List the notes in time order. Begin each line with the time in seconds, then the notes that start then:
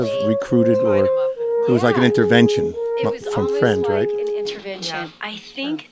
0.00 C#5
0.47 C5
1.36 A#4
1.83 G#4
2.73 A#4
3.21 G#4